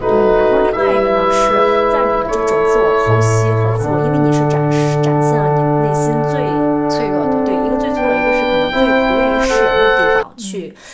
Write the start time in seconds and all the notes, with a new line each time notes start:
0.00 A3 D#4 F#4 B4
0.72 G3 E4 B4 E5
1.49 G#3
2.27 A3 A4 C#5
3.05 A2
3.78 D3 D4 F#5
6.46 D4
7.22 C4
7.95 B3 B4 G5
8.72 C4 E4 C5
9.48 A3 A4 F#5